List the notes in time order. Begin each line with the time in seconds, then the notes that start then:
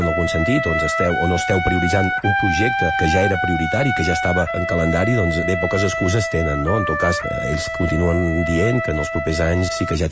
0.00 E5
1.09 F#5
2.23 G5
3.33 F#5
4.46 E5
6.66 D5
7.21 E5